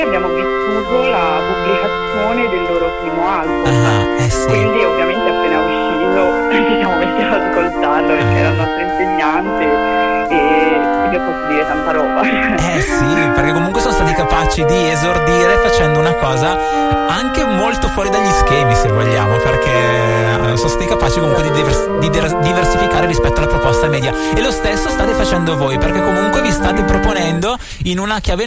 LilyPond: <<
  \new Staff \with { instrumentName = "flute" } { \time 4/4 \tempo 4 = 70 e''4 f''2.~ | f''4 e''4 f''2~ | f''2 g''4 f''4 | g''8 f''8 dis''2 gis''4 |
g''4 f''2 g''4 | gis''4 g''8 f''8 dis''2 | d''4. dis''8 f''4 d''4 | ais'4 c''4 d''4 ais'4 | }
  \new Staff \with { instrumentName = "oboe" } { \time 4/4 c''1 | ais'4 c''2~ c''8 ais'8~ | ais'8 a'8 ais'2 c''4 | g'2. f'4 |
ais'8 c''8 d''2 dis''4~ | dis''4 d''4 c''2 | ais'2 c''4 ais'4 | g'2 a'4 g'4 | }
  \new Staff \with { instrumentName = "clarinet" } { \time 4/4 g'4 a'2. | f'4 g'4 f'8 dis'8 d'4 | dis'4 f'4 dis'2 | d'4 c'2 f'4 |
g'8 gis'8 ais'2. | c''4 g'2 f'4~ | f'4 g'4 f'2 | dis'2 d'2 | }
  \new Staff \with { instrumentName = "bassoon" } { \time 4/4 c'4 f2 f'8 dis'8 | d'4 c'8 ais16 c'16 a4 ais4 | c'4 d'4 dis'4 a4 | b4 c'2 d'4 |
dis'4 ais2 dis'8 d'8 | c'4 b4 c'8 ais8 a4 | ais4 a8 g8 a4 ais4 | dis'4 c'4 fis4 g4 | }
>>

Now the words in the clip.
abbiamo vissuto la pubblicazione del loro primo album, Ah, eh sì. quindi ovviamente appena uscito ci siamo messi ad ascoltarlo perché Ah. era il nostro insegnante e io posso dire tanta roba. Eh sì, perché comunque sono stati capaci di esordire facendo una cosa anche molto fuori dagli schemi, se vogliamo, perché eh, sono stati capaci comunque di, divers- di der- diversificare rispetto alla proposta media. E lo stesso state facendo voi, perché comunque vi state proponendo in una chiave